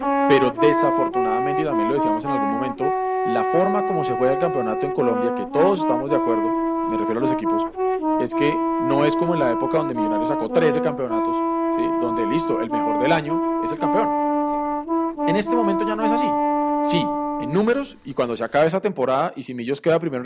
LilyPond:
\new Staff \with { instrumentName = "saxophone" } { \time 4/4 \tempo 4 = 109 cis'4 e'4 fis'4 e'8 dis'8 | cis'4 fis'2.~ | fis'4 b4 cis'8 dis'8 e'4~ | e'4 dis'8 e'8 fis'8 dis'8 e'4~ |
e'2 dis'4 b4 | e'2. d'4 | e'4 d'2 e'8 d'8 | e'4 d'2. | }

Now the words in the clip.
pero desafortunadamente, y también lo decíamos en algún momento, la forma como se juega el campeonato en Colombia, que todos estamos de acuerdo, me refiero a los equipos, es que no es como en la época donde Millonarios sacó 13 campeonatos, ¿sí? donde listo, el mejor del año es el campeón. Sí. En este momento ya no es así. Sí, en números, y cuando se acabe esa temporada, y si Millos queda primero en